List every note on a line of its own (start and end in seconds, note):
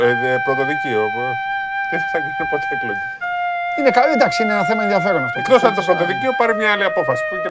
0.00 3.20 G5
3.20 5.34 F5
5.34 6.41 G5
6.42 7.49 D#5